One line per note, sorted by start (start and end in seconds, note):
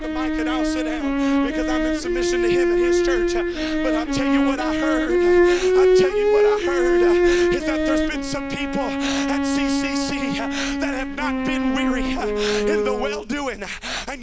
0.00 1.00 D#4
1.00 1.49 C#4
1.49 2.00 D#4
2.03 3.55 F4
3.55 4.05 D#4
4.06 4.57 C#4
4.57 5.08 D#4
5.08 5.58 F4
5.58 6.09 F#4
6.09 6.60 G#4
6.60 7.59 F4
7.59 8.10 D#4
8.12 11.17 C#4
11.19 12.19 C4
12.19 13.21 G#3